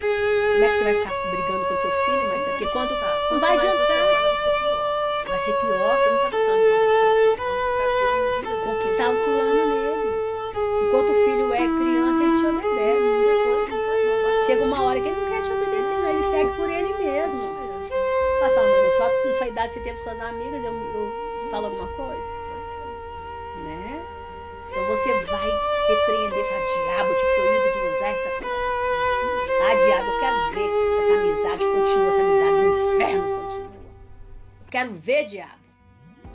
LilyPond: \new Staff \with { instrumentName = "violin" } { \time 4/4 \tempo 4 = 57 gis'4 cis''4. d''4.~ | d''4 cis''4 a'4 b'4 | a'2 gis'4 e'4 | gis'4 a'4 g'2~ |
g'4 c''4. ais'4.~ | ais'2.~ ais'8 c''8 | d''4 c''2 b'4 | c''8 ais'8 gis'4 g'2 | }